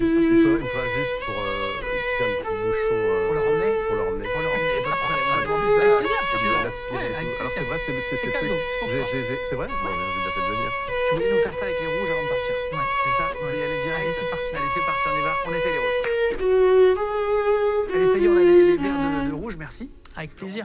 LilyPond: \new Staff \with { instrumentName = "viola" } { \time 4/4 \tempo 4 = 99 e'4 b'4 cis''4 b'4 | a'2. b'4 | cis''4 gis'4 cis''4 b'4~ | b'1 |
cis''2 b'8 ais'8 b'4~ | b'4 cis''4 b'2 | cis''4. b'4 ais'8 fis'4 | gis'4. fis'8 f'4 cis'4 | }